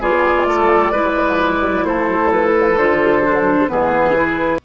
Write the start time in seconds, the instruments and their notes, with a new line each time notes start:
0.00 bassoon B3, clarinet F4, oboe G#4, flute D5
0.46 bassoon A3, oboe A4
0.91 bassoon G#3, clarinet E4, oboe B4
1.83 bassoon A3, oboe A4, flute C5
2.32 flute B4
2.76 bassoon D3, clarinet F4, flute C5
3.22 clarinet D4
3.68 bassoon E3, clarinet B3, oboe G#4, flute B4
4.14 clarinet E4